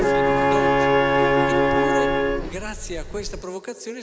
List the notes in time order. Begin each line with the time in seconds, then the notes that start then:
0.00 C#3 F4 G#4 C#5